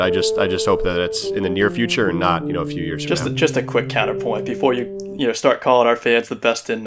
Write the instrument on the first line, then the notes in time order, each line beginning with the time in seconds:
tuba
0.01 A3
1.22 G3
1.59 F3
2.03 E3
2.38 D3
3.19 C3
4.00 G3